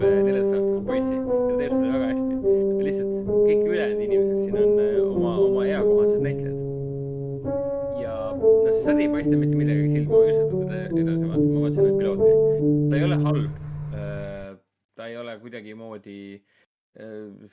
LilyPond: \new Staff \with { instrumentName = "tuba" } { \time 4/4 \tempo 4 = 143 g2 c'4 b4 | c'4.~ c'16 g2 gis16~ | gis4.~ gis16 g4 gis4 g16~ | g16 f8 g4 gis4 cis4~ cis16~ |
cis4.~ cis16 cis'2~ cis'16 | a4 d'4 d2 | a4 fis4 e4 d4 | g4 a4 d2 | }